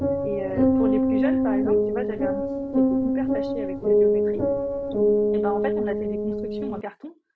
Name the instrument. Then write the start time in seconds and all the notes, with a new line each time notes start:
tuba
0.00 C#4
0.56 C4
1.64 G#3
2.19 C#4
2.73 C4
3.27 C#4
3.83 G#3
4.39 C#4
4.93 G#3